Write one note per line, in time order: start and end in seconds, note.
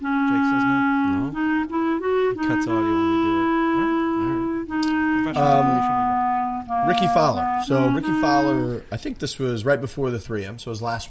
0.00 1.31 C#4
1.31 1.65 D#4
1.69 2.00 E4
2.00 2.33 F#4
2.34 2.66 D#4
2.66 4.66 E4
4.66 5.31 D#4
5.31 6.64 B3
6.65 7.31 A#3
7.31 7.65 B3
7.66 7.99 C#4
8.00 8.66 D#4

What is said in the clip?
Jake says no. No, he cuts audio when we do it. All right. All right. Professional Um, we got. Rickie Fowler. So Rickie Fowler, I think this was right before the 3M, so it was last